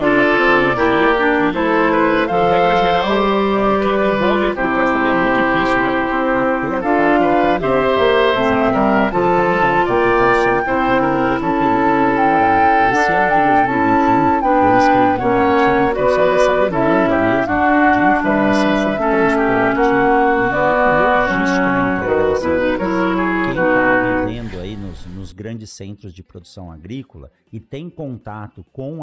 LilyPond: <<
  \new Staff \with { instrumentName = "flute" } { \time 4/4 \tempo 4 = 79 d''2 c''4 f''4 | d''2 c''2~ | c''4 f''4 e''2 | a''4 g''2 a''4 |
g''4 fis''8 g''8 a''4 g''4 | fis''4 d''4 e''4 fis''4 | e''2 fis''4 d''4 | cis''4 b'4 cis''4 b'4 | }
  \new Staff \with { instrumentName = "oboe" } { \time 4/4 a'4 g'4 a'8 b'8 c''4~ | c''4 b'4 g'2~ | g'4 a'8 b'8 c''4. ais'8 | a'4 d''4 c''8 ais'8 a'4~ |
a'2. b'4 | cis''4 b'4 a'8 g'8 fis'4 | b'4 a'8 g'8 fis'2~ | fis'4. b'8 ais'8 gis'8 fis'4 | }
  \new Staff \with { instrumentName = "clarinet" } { \time 4/4 f'4 e'8 d'8 e'4 a'4 | g'4. f'8 e'2~ | e'4 f'4 g'4 c'4 | f'2 e'2~ |
e'4 d'4 e'4 d'4 | cis'4 fis'4 e'4 d'4~ | d'4 cis'2 b4 | cis'4 fis'8 e'16 dis'16 e'4 dis'4 | }
  \new Staff \with { instrumentName = "bassoon" } { \time 4/4 d'8 c'8 ais4 a4 f4 | g2 c2 | c'4 d'4 c'8 ais8 a8 g8 | f4 ais4 c'4 cis'4~ |
cis'4 d'4 cis'4 b4 | ais4 b4 cis'4 d'4 | g4 a4 ais4 b4 | fis4 dis8 b,8 fis4 b,4 | }
>>